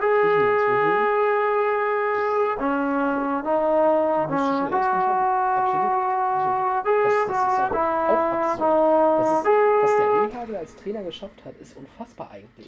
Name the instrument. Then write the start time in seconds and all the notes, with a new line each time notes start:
trombone
0.00 G#4
2.59 C#4
3.44 D#4
4.28 C#4
4.71 F#4
6.84 G#4
7.28 F#4
7.73 E4
8.59 D#4
9.44 G#4